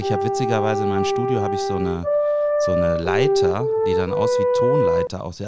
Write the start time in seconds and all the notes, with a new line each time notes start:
0.00 G4
2.03 D5
3.04 G4
3.56 A4
4.06 B4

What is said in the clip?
Ich habe witzigerweise in meinem Studio habe ich so eine, so eine Leiter, die dann aus wie Tonleiter aussieht.